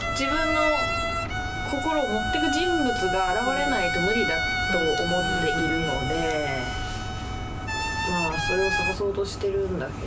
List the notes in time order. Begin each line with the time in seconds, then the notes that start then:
0.00 E5
1.29 F#5
7.66 A5
8.31 G#5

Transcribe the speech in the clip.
自分の心を持ってく人物が現れないと無理だと思っているのでまあそれを探そうとしてるんだけ